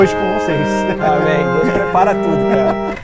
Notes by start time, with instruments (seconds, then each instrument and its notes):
0.00 double bass G#3, horn D#4, flute G#4, clarinet C5
0.47 double bass G3, flute A#4
0.97 double bass F3, horn G#4, flute C5, clarinet F5
1.94 double bass G3, horn G4, flute A#4, clarinet E5